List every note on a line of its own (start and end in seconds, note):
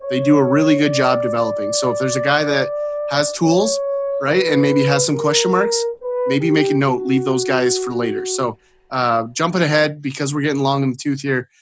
0.00 0.83 C#5
0.83 3.41 D5
3.41 4.27 C#5
4.27 5.10 B4
5.10 5.96 A#4
6.00 6.39 B4
6.39 6.82 G4
6.83 8.54 F#4